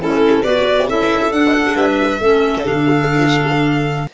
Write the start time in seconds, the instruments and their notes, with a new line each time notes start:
0.00 tuba A3, clarinet C#4 E4, violin A4
0.42 tuba B3, clarinet F#4 B4, violin D5
0.88 tuba C#4, clarinet E4 A4, violin E5
1.31 tuba D4, clarinet D4, violin F#5
1.75 tuba G3, clarinet B4, violin E5
2.19 tuba A3, clarinet C#4 A4
2.63 tuba D3, clarinet D4, violin F5